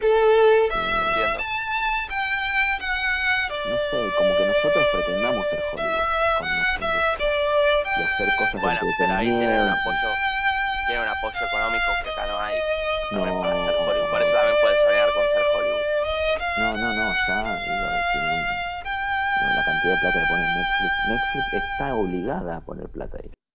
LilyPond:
\new Staff \with { instrumentName = "violin" } { \time 4/4 \tempo 4 = 86 a'4 e''4 a''4 g''4 | fis''4 d''2.~ | d''16 e''4 fis''8 e''8 d''4 g''8.~ | g''16 a''4 g''2~ g''8.~ |
g''16 f''4 dis''2 d''8.~ | d''2. dis''8 f''8 | fis''4 f''2 g''4~ | g''1 | }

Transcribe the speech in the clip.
Eh, entiendo. No sé, como que nosotros pretendamos ser Hollywood con nuestra industria. Y hacer cosas Bueno, de pero ahí tienen un apoyo, tienen un apoyo económico que acá no hay también para ser Hollywood. Por eso No, también pueden soñar con ser Hollywood. no, no, no, ya digo, tienen un, digo, la cantidad de plata que pone Netflix. Netflix está obligada a poner plata ahí,